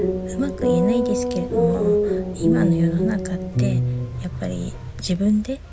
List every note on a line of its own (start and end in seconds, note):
0.00 0.59 F#3
0.61 1.49 B3
1.52 1.78 A#3
1.78 2.07 G#3
2.07 2.36 F#3
2.40 2.97 E3
2.97 3.54 F#3
3.54 4.13 B2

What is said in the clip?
うまく言えないですけれども今の世の中ってやっぱり自分で